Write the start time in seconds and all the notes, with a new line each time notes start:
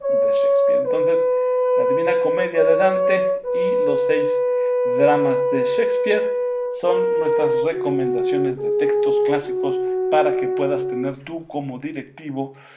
0.00 C#5
0.85 B4
2.54 C#5
3.43 B4
6.85 A#4
7.71 F#4
8.57 G#4
9.44 F#4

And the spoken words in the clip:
de Shakespeare. Entonces, la Divina Comedia de Dante y los seis dramas de Shakespeare son nuestras recomendaciones de textos clásicos para que puedas tener tú como directivo